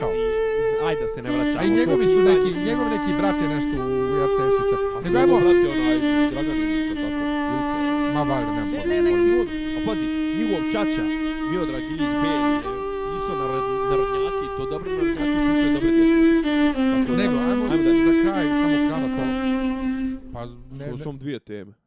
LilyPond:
\new Staff \with { instrumentName = "viola" } { \time 4/4 \tempo 4 = 95 a'2 d'8 e'8 fis'4 | d'2 g'2 | f'4 dis'8 d'8 dis'4 d'4~ | d'2 f'4 dis'4~ |
dis'2. d'4 | g'2.~ g'8 fis'16 e'16 | d'4 e'4 d'8 c'8 b4 | e'4 d'4 c'2 | }